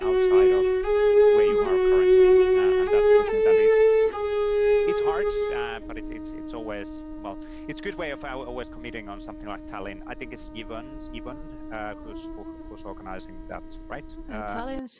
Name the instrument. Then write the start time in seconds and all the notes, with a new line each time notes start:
viola
0.01 F#4
0.83 G#4
1.65 F#4
2.87 G#4
3.28 A4
4.12 G#4
5.76 D#4